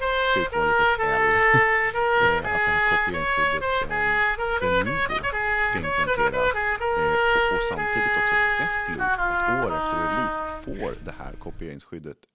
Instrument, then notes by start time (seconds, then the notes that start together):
oboe
0.00 C5
0.52 A#4
0.98 A4
1.93 A#4
2.43 G#4
3.13 C#5
3.60 C5
3.90 G#4
4.38 A#4
4.60 B4
4.85 C#5
5.09 D#5
5.22 C#5
5.32 G#4
5.82 C#5
6.06 B4
6.17 A#4
6.32 B4
6.54 G#4
6.80 A#4
7.76 G#4
8.98 F#4
9.17 F4
9.68 D#4